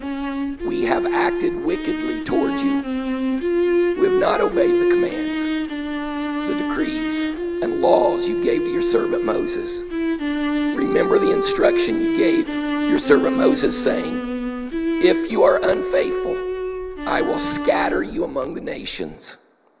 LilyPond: \new Staff \with { instrumentName = "viola" } { \time 4/4 \tempo 4 = 106 cis'4 f'2 dis'4 | cis'4 c'4 f'4 fis'8 gis'8 | f'4 dis'4 d'2 | dis'4 f'2.~ |
f'4. e'8 d'4 g'4~ | g'8 f'8 e'4 d'4 c'4 | b2 e'4 fis'4~ | fis'2 d'2 | }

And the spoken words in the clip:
We have acted wickedly towards you. We have not obeyed the commands, the decrees, and laws you gave to your servant Moses. Remember the instruction you gave your servant Moses, saying, If you are unfaithful, I will scatter you among the nations.